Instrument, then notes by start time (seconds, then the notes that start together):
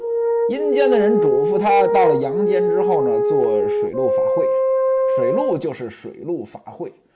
horn
0.00 A#4
0.54 G#4
1.65 A#4
2.22 G#4
3.92 C5